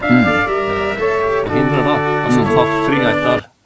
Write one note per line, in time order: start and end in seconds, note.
0.00 0.46 D4
0.00 0.24 F4
0.00 0.23 E5
0.00 0.47 F5
0.23 0.47 A4
0.23 0.96 D5
0.46 0.95 G3
0.46 0.96 A#4
0.46 1.45 E5
0.97 1.46 A3
0.97 1.21 A4
0.97 1.46 C#5
1.21 1.45 G4
1.46 2.45 D3
1.46 2.42 F#4
1.46 3.17 A4
1.46 2.44 D5
2.42 2.93 A3
2.42 2.90 E4
2.42 2.92 C#5
2.90 3.40 B3
2.90 3.39 D4
2.90 3.40 D5
3.17 3.40 G#4